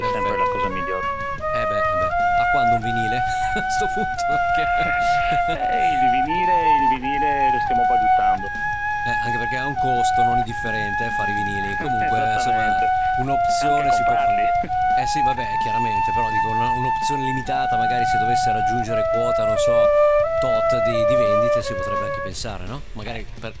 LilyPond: \new Staff \with { instrumentName = "flute" } { \time 4/4 \tempo 4 = 86 b'4 cis''4 dis''4 f''4 | fis''2 f''2 | fis''4 a''4 gis''4 fis''4 | gis''2 fis''4 gis''4~ |
gis''4 fis''2 f''4~ | f''4 fis''8 gis''8 a''2~ | a''4 fis''2 e''4 | d''4 e''4 d''4 cis''4 | }